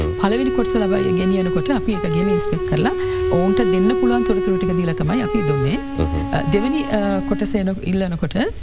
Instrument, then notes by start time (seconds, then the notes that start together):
viola
0.00 F#4
1.92 G#4
2.55 F#4
5.06 G#4
5.71 C#4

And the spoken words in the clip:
පලවෙනි කොටස ලබයි ගෙනියනකොට අපි එක ගෙල ඉස්පෙක් කරලා ඔවුන්ට දෙන්න පුළුවන් තොරතුරටික දීල තමයි අපි දුන්නේ. දෙවැනි කොටසයන ඉල්ලනකොට